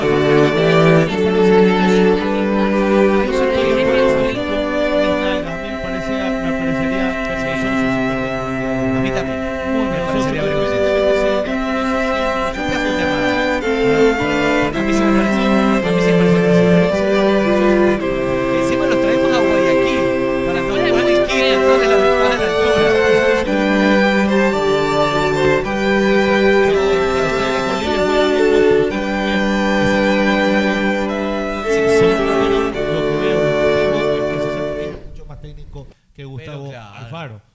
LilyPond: <<
  \new Staff \with { instrumentName = "violin" } { \time 4/4 \tempo 4 = 55 d''4 a'4 b'4 c''4 | d''4 e''2.~ | e''4. d''4 e''4 g''8~ | g''8 f''4 e''4 d''4.~ |
d''8 c''2~ c''8 d''8 e''8~ | e''8 fis''4 g''8. a''4~ a''16 g''8~ | g''8 a''2 g''4.~ | g''8 e''4. d''2 | }
  \new Staff \with { instrumentName = "violin" } { \time 4/4 fis'8 g'8 a'4. g'8 fis'16 g'16 fis'8 | g'1~ | g'1~ | g'8 a'8 b'8 c''2 b'8~ |
b'8 g'2. c''8 | e''8 d''8 c''8 b'8. c''16 d''8. c''16 b'8~ | b'8 e''4 d''8 a'8 b'4.~ | b'4 a'8 g'8 fis'2 | }
  \new Staff \with { instrumentName = "viola" } { \time 4/4 a4 d'2 c'4 | d'4 c'2.~ | c'4. g4 c'4 d'8~ | d'8 c'8 d'8 e'8 c'8 a'4 g'8 |
f'8 e'2~ e'8 f'8 g'8~ | g'8 a'4 d'8 g'4 fis'8 g'8~ | g'4. fis'4 d'4.~ | d'4 cis'4 a2 | }
  \new Staff \with { instrumentName = "cello" } { \time 4/4 d8 e8 fis4 g4 a4 | b4 c'2 c4~ | c8 c'4 b4 c'4 b8~ | b8 a4 g4 f4 g8~ |
g8 c2. c'8 | b8 a4 g4 d4 g8~ | g8 c'4 d'4 g4.~ | g4 a4 d2 | }
>>